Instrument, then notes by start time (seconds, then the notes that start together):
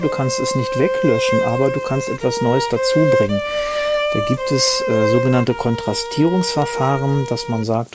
violin
0.00 C5
2.19 A#4
2.75 C5
3.28 D5
4.36 C5
5.46 A#4